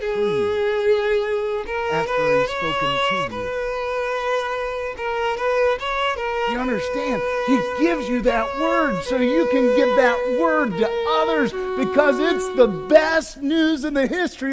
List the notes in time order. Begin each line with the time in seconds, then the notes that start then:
0.00 G#4
1.66 A#4
2.07 B4
2.47 C#5
3.30 B4
4.97 A#4
5.37 B4
5.79 C#5
6.16 A#4
6.59 B4
8.26 C#5
9.05 B4
10.70 A#4
11.51 F#4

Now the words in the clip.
through you after He's spoken to you. You understand? He gives you that word so you can give that word to others because it's the best news in the history